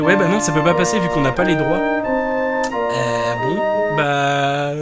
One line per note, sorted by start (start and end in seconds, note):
0.00 0.67 D4
0.00 1.37 F4
0.00 1.34 D5
0.00 0.68 A5
0.68 1.36 A#3
0.68 1.35 A#5
1.34 2.71 D#4
1.34 1.70 D#4
1.34 2.02 A#4
1.34 2.03 G5
1.70 2.04 D4
2.03 2.72 C4
2.03 2.70 C5
2.03 2.70 A5
2.70 3.40 A#3
2.70 3.37 F4
2.70 3.40 D5
2.70 4.04 A#5
3.37 3.73 G3
3.37 4.04 D#4
3.37 4.04 D#5
3.73 4.04 G#3